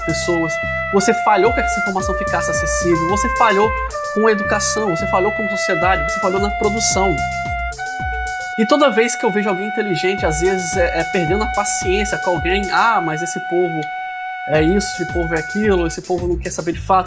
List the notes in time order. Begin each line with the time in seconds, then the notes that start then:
0.00 E5
0.98 F5
1.97 D5
2.92 C5
3.91 D5
4.86 E5
6.29 F5
7.77 F#5